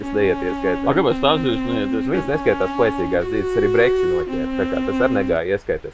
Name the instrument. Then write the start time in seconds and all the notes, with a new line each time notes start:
viola
0.01 C#4
1.08 C4
2.13 C#4
3.21 F#4
4.27 C4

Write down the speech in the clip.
kas neiet ieskaitē. A, kāpēc tās zivs neiet? Nu, Viņas neskaitās plēsīgās zivis, arī breksi noķēra. Tā kā Tas arī negāja ieskaitē.